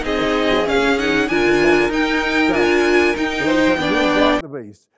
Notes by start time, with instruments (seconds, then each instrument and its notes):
0.00 cello C4, viola D#4, violin G#4 D#5
0.65 viola C#4, cello C#4, violin F5
0.98 viola D#4, violin F#5
1.28 cello D4, viola F4, violin A#4 G#5
1.89 cello D#4, viola D#4, violin G5
2.51 cello D4, viola F4, violin G#5
3.14 viola D#4, cello D#4, violin G5
3.45 violin C5
3.76 cello B3, viola D4, violin D5